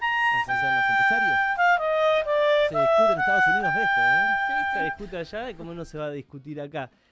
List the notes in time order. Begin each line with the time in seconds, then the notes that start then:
0.00 A#5
0.47 G5
1.56 F5
1.78 D#5
2.24 D5
2.73 E5
3.16 F#5
3.61 G5